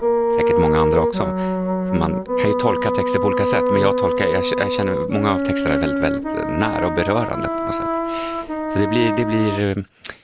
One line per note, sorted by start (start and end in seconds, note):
0.00 1.12 A#3
1.12 2.25 F#3
2.25 5.07 B3
5.07 6.21 C#4
6.23 7.31 D#4
7.31 8.44 E4
8.48 9.61 D#4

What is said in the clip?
Säkert många andra också. För man kan ju tolka texter på olika sätt, men jag tolkar, jag, jag känner många av texterna är väldigt, väldigt nära och berörande på något sätt. Så det blir, det blir,